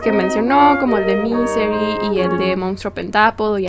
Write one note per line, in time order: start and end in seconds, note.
0.00 0.46 C4
0.00 0.46 D#4
0.00 0.24 G#4
0.00 0.42 D#5
0.26 0.43 F#4
0.43 0.85 C#4
0.43 0.88 C#4
0.43 0.85 F4
0.49 0.87 F5
0.85 1.69 G3
0.85 1.30 A#3
0.85 1.72 A#4
0.85 1.29 D#5
1.31 2.16 D#4
1.31 1.71 C#5
1.71 2.15 G#3
1.71 2.56 G#4
1.71 2.13 C5
2.15 2.58 F3
2.15 2.58 C#4
2.15 2.58 C#5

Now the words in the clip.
que mencionó, como el de Misery y el de Monstruo Pentápodo y